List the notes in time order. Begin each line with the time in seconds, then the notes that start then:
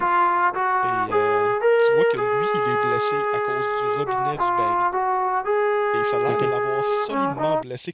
0.00 F4
0.54 F#4
1.11 G#4
1.61 A#4
2.17 G#4
4.07 F#4
4.38 F4
4.92 F#4
5.44 G#4
7.08 C#4
7.38 D#4